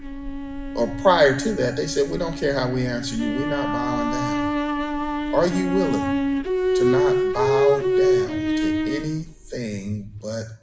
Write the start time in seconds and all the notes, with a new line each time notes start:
0.00 C#4
3.18 D4
5.50 C#4
6.45 F#4
7.34 G#4
7.80 F#4
8.27 D#4